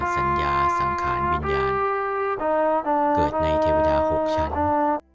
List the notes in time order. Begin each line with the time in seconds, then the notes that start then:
0.00 F4
1.42 G4
2.39 D#4
2.84 D4
3.31 D#4
4.54 D4